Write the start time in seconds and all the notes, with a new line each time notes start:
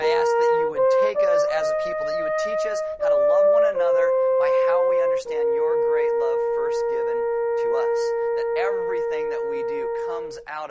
0.00 A#4
0.75 C5
1.15 D5
1.48 D#5
2.99 D5
3.74 C5
5.25 A#4